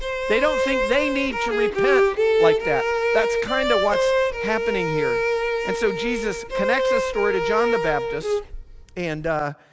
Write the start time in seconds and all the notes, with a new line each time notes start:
0.00 C5
1.32 A#4
1.50 G#4
1.74 G4
2.16 A4
2.59 A#4
3.47 D5
3.90 C5
4.32 A#4
6.50 C5
7.13 A#4
8.21 G#4